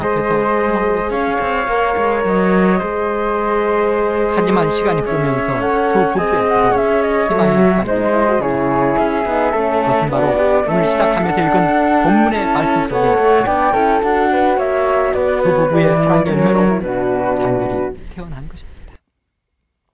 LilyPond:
<<
  \new Staff \with { instrumentName = "flute" } { \time 4/4 \tempo 4 = 107 dis''2 f''2 | dis''1~ | dis''4 e''4 fis''4 gis''8 fis''8 | e''8 dis''8 e''4 dis''4 cis''4 |
e''2 d''4 e''4 | fis''4. g''8 a''4 fis''4 | g''4 fis''4 e''4 d''8 cis''8 | d''4 cis''4 b'2 | }
  \new Staff \with { instrumentName = "flute" } { \time 4/4 c''2 cis''2~ | cis''4 c''2.~ | c''4 cis''2 dis''4 | cis''2 c''4 gis'4~ |
gis'4 a'4 fis'8 d'8 a'4~ | a'2. cis''4 | d''8 a'4 b'8 cis''4 b'4~ | b'4 ais'4 fis'2 | }
  \new Staff \with { instrumentName = "horn" } { \time 4/4 gis'2. ais'4~ | ais'4 gis'2.~ | gis'2 a'4 gis'4~ | gis'4 a'8 fis'8 dis'8 e'16 fis'16 e'4~ |
e'8 dis'8 cis'4 d'8 g'8 cis'4 | d'2 e'4 a'4 | d'8 e'8 fis'2. | g'8 e'8 cis'8 d'16 e'16 d'2 | }
  \new Staff \with { instrumentName = "cello" } { \time 4/4 gis2 cis'8 c'8 ais8 gis8 | fis4 gis2.~ | gis4 cis'2 c'4 | cis'4 fis4 gis4 cis4 |
cis'8 b8 a4 b4 a4 | d'2 cis'4 b8 a8 | b8 cis'8 d'4 ais4 b4 | e4 fis4 b,2 | }
>>